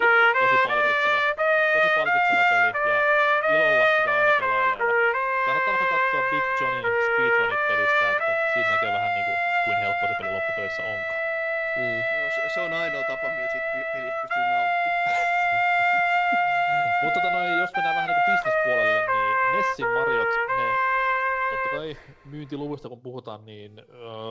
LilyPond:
\new Staff \with { instrumentName = "trumpet" } { \time 4/4 \tempo 4 = 88 ais'8 c''8 d''4 dis''4 f''4 | d''4 dis''4 d''8 c''8 ais'8 c''8~ | c''2 ais'4 d''4 | e''4 f''2 e''4~ |
e''1~ | e''4 f''2.~ | f''2 g''8 f''8 dis''4 | c''4 ais'4 c''2 | }